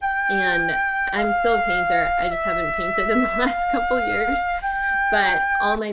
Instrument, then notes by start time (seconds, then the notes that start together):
flute
0.01 G5
1.16 F5
2.31 E5
3.45 F5
4.61 G5